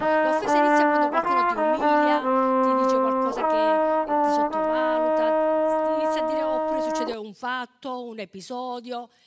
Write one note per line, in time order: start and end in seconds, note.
0.00 0.43 D#4
0.47 1.12 D4
1.12 1.23 E4
1.24 1.56 F4
1.56 1.79 D#4
1.80 2.22 D4
2.22 3.34 C4
3.41 4.07 D#4
4.07 4.51 D4
4.51 7.10 D#4